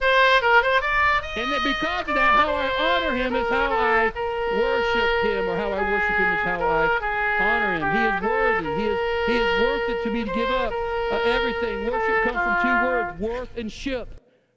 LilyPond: \new Staff \with { instrumentName = "oboe" } { \time 4/4 \tempo 4 = 146 c''4 ais'8 c''8 d''4 dis''4~ | dis''4 d''4 c''2 | ais'4 a'4 ais'2~ | ais'2 gis'2 |
ais'4 gis'2 g'4 | a'4 ais'2.~ | ais'4 c''4 ais'2~ | ais'4 a'4 f'2 | }